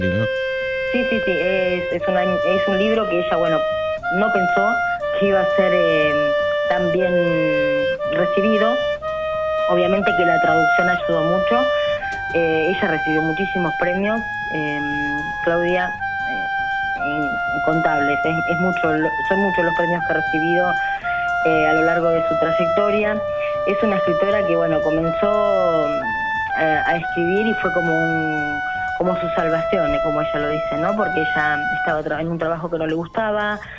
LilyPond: \new Staff \with { instrumentName = "clarinet" } { \time 4/4 \tempo 4 = 60 c''2 d''4 dis''4 | f''4 d''2 c''4 | d''4 dis''4 f''4 d''4 | g''2 gis''2 |
g''4 f''2 a''4 | g''4 f''4 e''4 d''4~ | d''4 e''4 a''8 g''8 fis''4~ | fis''4 e''2 fis''4 | }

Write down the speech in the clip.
libro, ¿no? Sí, sí, sí. Es, es, un es un libro que ella, bueno, no pensó que iba a ser eh, tan bien recibido. Obviamente que la traducción ayudó mucho. Eh, ella recibió muchísimos premios. Eh, Claudia incontables. Es, mucho, son muchos los premios que ha recibido eh, a lo largo de su trayectoria. Es una escritora que, bueno, comenzó eh, a escribir y fue como un como su salvación, eh, como ella lo dice, ¿no? Porque ella estaba en un trabajo que no le gustaba,